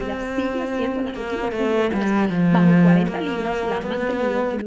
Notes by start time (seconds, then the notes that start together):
0.00 C4
1.15 A#3
1.52 A3
1.93 G3
2.29 F3
3.08 A#3
3.81 B3